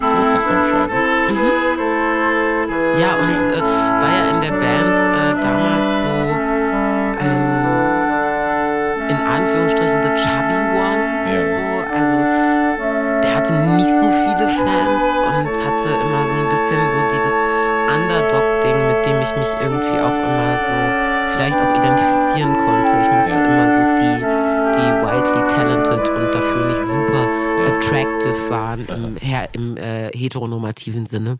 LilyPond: <<
  \new Staff \with { instrumentName = "flute" } { \time 4/4 \tempo 4 = 67 a'4. b'8 c''4 b'4 | a'4 d''4 e''2 | fis''2 e''2~ | e''4~ e''16 fis''4 e''4 fis''8.~ |
fis''16 gis''4 a''2~ a''8.~ | a''16 e''4.~ e''16 fis''2 | g''4 a''8 g''8 fis''4 e''4 | d''2 cis''2 | }
  \new Staff \with { instrumentName = "oboe" } { \time 4/4 e'4 a'8 gis'8 a'4 gis'4 | e'4 a'4 b'4 a'4~ | a'1~ | a'1~ |
a'16 b'4 cis''2~ cis''8.~ | cis''2 d''2~ | d''4 a'2~ a'8 g'8 | fis'4 b'4 a'2 | }
  \new Staff \with { instrumentName = "clarinet" } { \time 4/4 c'8 d'8 e'2~ e'8 d'8 | cis'4 d'2 cis'4 | d'2 cis'2~ | cis'4~ cis'16 d'4 a4 d'8.~ |
d'4~ d'16 e'2~ e'8.~ | e'16 a'2.~ a'8. | d'4 e'4 d'4 cis'4 | d'4 e'2. | }
  \new Staff \with { instrumentName = "bassoon" } { \time 4/4 a8 b8 c'8 b8 a4 e4 | a,4 fis4 g4 a8 g8 | fis8 e8 d4 a2~ | a4~ a16 d'4 cis'4 d'8.~ |
d'16 b4 a2~ a8.~ | a2 d'4 cis'4 | b4 cis'4 d'4 a4 | b8 a8 gis4 a2 | }
>>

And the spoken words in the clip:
großer Songschreiber. Ja, und Ja. Äh, war ja in der Band äh, damals so ähm, in Anführungsstrichen the chubby one. Ja. So, also der hatte nicht so viele Fans und hatte immer so ein bisschen so dieses Underdog-Ding, mit dem ich mich irgendwie auch immer so vielleicht auch identifizieren konnte. Ich mochte Ja. immer so die, die wildly talented und dafür nicht super Ja. attractive waren im, im äh, heteronormativen Sinne.